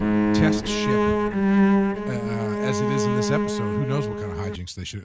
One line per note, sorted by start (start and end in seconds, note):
0.00 0.62 G#2
0.66 1.31 G#3
1.32 1.95 G3
1.95 4.56 G#3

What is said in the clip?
test ship uh, as it is in this episode, who knows what kind of hijinks they should